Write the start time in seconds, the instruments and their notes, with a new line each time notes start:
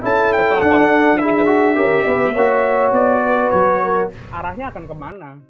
0.00 tuba C#4, trombone E4, horn A4, trumpet A5
0.32 trumpet G5
0.60 trombone D4, tuba D4, trumpet F#5
1.17 trombone E4, horn G#4, trumpet E5
1.45 trombone F#4
1.74 tuba C#4, trombone G4, horn A#4
2.06 tuba B3, horn B4
2.32 tuba A#3, trombone F#4, horn C#5
2.91 tuba B3, trumpet D5
3.25 horn B4
3.50 tuba F#3, trumpet C#5
3.83 horn A#4